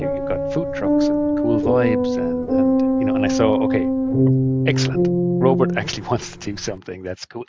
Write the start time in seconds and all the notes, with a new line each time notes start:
0.00 C#4
0.81 D4
1.65 B3
2.48 C4
4.13 C3
4.93 F3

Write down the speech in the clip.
You you've got food trucks and cool vibes and and you know, and I saw okay, excellent. Robert actually wants to do something that's cool.